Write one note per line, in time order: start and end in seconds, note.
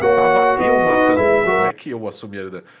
0.00 0.57 A#3
0.00 1.16 F#4
0.00 0.58 C#5
0.00 0.58 F#5
0.57 0.86 B3
0.57 1.44 B4
0.57 1.16 D#5
0.88 1.17 D#4
1.16 1.45 G#3
1.16 1.44 E4
1.16 1.70 E5
1.45 1.70 F#3
1.45 1.70 F#4
1.45 1.70 A#4